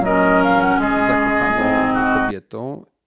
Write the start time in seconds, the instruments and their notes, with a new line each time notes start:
0.00 bassoon F#3, clarinet C#4, oboe A#4, flute D#5
0.42 flute F5
0.60 flute F#5
0.78 bassoon G#3, oboe G#4, flute D#5
1.55 bassoon G#2, clarinet C4
1.93 oboe F#4